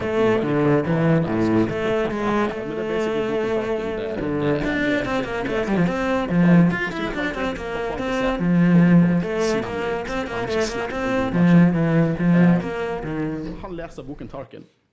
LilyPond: \new Staff \with { instrumentName = "cello" } { \time 4/4 \tempo 4 = 143 a4 d4 e4 a,4 | a4 gis4 a2~ | a2 d4 d'4 | c'8 ais8 a8 g16 f16 c'4 f4 |
f'8 e'8 d'8 c'8 ais4 c'4 | f2 a4 ais4 | c'8 ais8 a8 ais8 c'4 f4 | e4 f4 ais4 dis4 | }